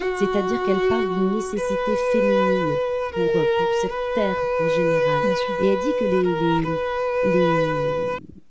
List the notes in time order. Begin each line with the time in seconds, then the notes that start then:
0.00 F#4
1.56 B4
3.12 A#4
3.89 B4
6.23 A#4
6.63 B4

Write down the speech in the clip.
C'est-à-dire qu'elle parle d'une nécessité féminine pour, euh, pour cette terre en général. Bien sûr. Et elle dit que les, les, les...